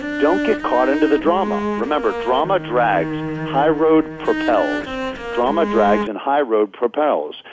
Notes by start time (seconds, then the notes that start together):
0.00 D4
0.60 D#4
1.24 G#3
1.83 A#3
2.44 D#3
4.25 D#4
4.54 D4
4.84 C4
5.16 A#3
5.47 G#3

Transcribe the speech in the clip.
Don't get caught into the drama. Remember, drama drags, high road propels. Drama drags and high road propels.